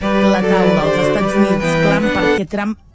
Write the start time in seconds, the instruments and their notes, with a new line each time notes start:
0.01 cello G3, viola G4, violin B4 D5
0.39 cello F#3, violin A4, viola A4
0.63 violin B4
0.79 cello D3, viola G4, violin C5
1.01 viola F#4
1.18 cello G3, viola G4, violin B4
1.59 cello E3, viola B3, violin G5
1.80 viola C4
2.00 cello B3, viola D4, violin F#5
2.20 violin A4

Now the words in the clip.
la taula. als Estats Units clam perquè Trump